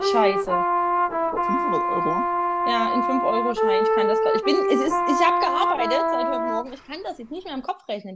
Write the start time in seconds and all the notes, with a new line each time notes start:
0.00 G4
0.50 F4
1.10 E4
1.36 F4
3.55 A4
4.42 G4
4.89 F4
5.77 E4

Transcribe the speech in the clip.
Scheiße. Bei 500 Euro? Ja, in 5 Euro Schein. Ich kann das gerade. Ich bin, es ist, ich habe gearbeitet seit heute Morgen. Ich kann das jetzt nicht mehr im Kopf rechnen.